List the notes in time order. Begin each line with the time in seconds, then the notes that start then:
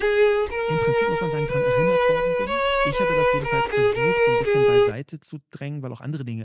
0.00 G#4
0.50 A#4
1.48 B4
2.46 C#5
2.92 B4
3.44 A#4
3.70 G#4
3.95 A#4
4.44 G#4